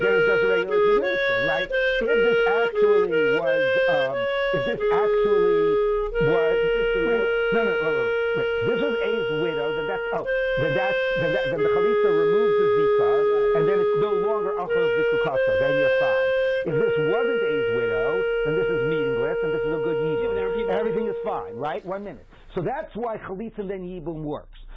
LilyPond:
\new Staff \with { instrumentName = "clarinet" } { \time 4/4 \tempo 4 = 88 ais'4 gis'8 cis''4 c''8 ais'4 | gis'8 ais'8 c''4 cis''4 gis'4~ | gis'4 ais'2.~ | ais'2. c''4~ |
c''4 gis'2.~ | gis'4. ais'4 c''4.~ | c''8 ais'2.~ ais'8~ | ais'1 | }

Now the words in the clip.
Then it's just a regular kiddushin, right? If this actually was, um, if this actually was wait, no, no, wait, wait, wait. If this was A's widow, then that's oh, then that's then, that, then the chalitza removes the zika, right. and then it's no longer achos zikukasa. Then you're fine. If this wasn't A's widow, then this is meaningless, and this is a good yibum. Yeah, Everything is fine, right? One minute. So that's why chalitza then yibum works.